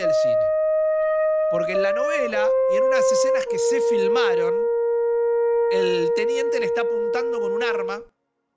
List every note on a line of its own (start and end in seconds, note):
0.00 1.73 D#5
1.73 2.30 D5
2.32 3.46 C5
3.46 8.07 A#4